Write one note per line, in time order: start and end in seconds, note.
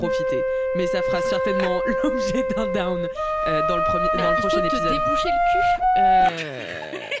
0.00 3.14 C5
3.14 5.24 D#5
5.24 5.77 F5
5.79 6.29 F#5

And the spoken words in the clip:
profité. Mais ça fera certainement l'objet d'un down euh, dans le premier, bah, dans le il prochain faut te épisode. déboucher le cul. Euh...